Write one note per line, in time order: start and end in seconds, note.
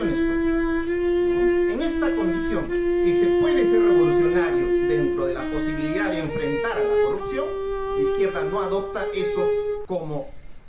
0.00 0.87 E4
0.87 1.77 F4
1.79 2.68 E4
2.68 5.37 F4
5.37 6.26 D#4
6.28 6.72 A#4
6.72 7.16 G#4
7.18 8.96 G4
8.96 9.85 G#4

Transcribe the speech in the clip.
honesto. ¿no? En esta condición, que se puede ser revolucionario dentro de la posibilidad de enfrentar a la corrupción, la izquierda no adopta eso como